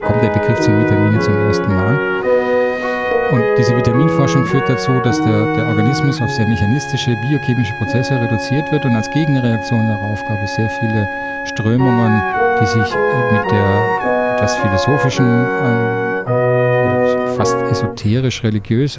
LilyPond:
<<
  \new Staff \with { instrumentName = "trumpet" } { \time 4/4 \tempo 4 = 107 b'2. ais'4 | dis''2. cis''4~ | cis''4 fis''2 gis''4~ | gis''1~ |
gis''1~ | gis''4 ais''8 gis''8 fis''4 gis''4 | ais''4 gis''2 fis''4~ | fis''4 dis''2 cis''4 | }
  \new Staff \with { instrumentName = "horn" } { \time 4/4 gis'4 fis'4 gis'4 fis'4~ | fis'4 b'2. | ais'2. cis''4~ | cis''1~ |
cis''1~ | cis''2. b'4 | ais'4 dis''4 cis''8 b'8 ais'4~ | ais'4 fis'2. | }
  \new Staff \with { instrumentName = "trombone" } { \time 4/4 dis'2 cis'2 | b4 fis'4 gis'2 | fis'2. f'4~ | f'1~ |
f'1~ | f'4 fis'2 f'4 | fis'2 f'4 cis'4~ | cis'4 b2 cis'4 | }
  \new Staff \with { instrumentName = "tuba" } { \time 4/4 gis4 dis4 f4 fis4 | b4. ais8 gis8 fis8 e4 | fis4 dis2 cis4~ | cis2 cis'2~ |
cis'1~ | cis'4 fis4 ais4 gis4 | fis4 b4 cis'4 fis4~ | fis4 b,4 b4 ais4 | }
>>